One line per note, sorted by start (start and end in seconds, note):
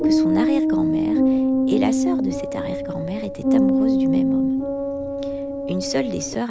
0.00 1.14 D#4
1.14 2.28 C4
2.28 3.43 C#4
3.43 4.58 C4
4.58 6.31 C#4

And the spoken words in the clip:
que son arrière-grand-mère et la sœur de cette arrière-grand-mère étaient amoureuses du même homme. Une seule des sœurs